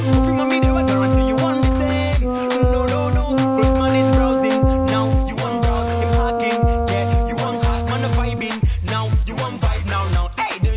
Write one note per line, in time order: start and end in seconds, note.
0.00 2.14 C4
2.18 3.24 B3
3.24 5.35 C4
5.35 8.56 A#3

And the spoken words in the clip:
copy mommy, they will guarantee you want the same. No, no, no. Close man is browsing. Now you want browse him hacking. Yeah, you want hack man a vibing. Now you want vibe now now.